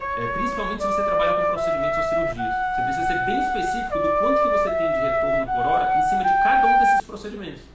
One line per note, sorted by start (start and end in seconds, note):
0.00 0.78 C#5
0.78 1.55 D5
1.55 2.33 E5
2.36 3.90 F#5
3.90 4.66 D5
4.66 5.44 E5
5.45 6.23 F#5
6.23 7.00 G5